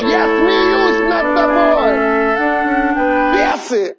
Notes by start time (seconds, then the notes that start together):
0.00 A3 E4 A4 C#5
1.18 B3 D4 D5
1.48 G#4
1.75 A3 C#4 A4 E5
2.35 D4 F#5
2.64 C#4
2.94 B3 B4 G5